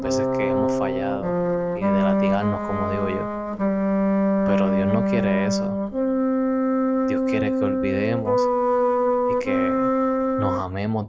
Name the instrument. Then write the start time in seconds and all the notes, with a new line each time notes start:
bassoon
0.00 C3
1.21 F3
1.80 G3
2.39 G#3
3.58 G3
5.90 C4
8.24 B3
9.44 C4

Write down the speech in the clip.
veces que hemos fallado y de latigarnos, como digo yo. Pero Dios no quiere eso. Dios quiere que olvidemos y que nos amemos